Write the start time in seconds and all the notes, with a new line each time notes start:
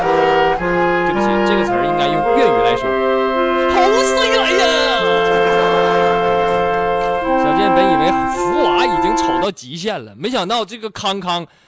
0.00 E3 G4 A#4 F#5
0.57 F3 F4 G#4 G#5
1.13 G3 A#4
1.66 G#3 C5 F5
2.23 A#3 G#4
2.79 C4 G4 E5
3.33 F4
3.89 G4
4.17 A4
4.48 A#4
4.98 F3 A4
5.05 F5
7.20 C4 E4 G5
8.33 F4 A5
8.90 E4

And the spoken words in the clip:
对不起，这个词儿应该用粤语来说，猴赛雷呀。小健本以为福娃已经丑到极限了，没想到这个康康，